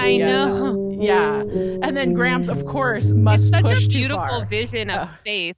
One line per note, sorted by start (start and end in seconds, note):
0.00 0.98 G3
0.98 1.48 G#3
1.52 2.02 F#3
2.02 2.50 F3
2.50 3.00 C#3
3.00 4.00 G#2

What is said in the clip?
I know. That, yeah. And then Grams, of course, must it's such a beautiful vision of faith.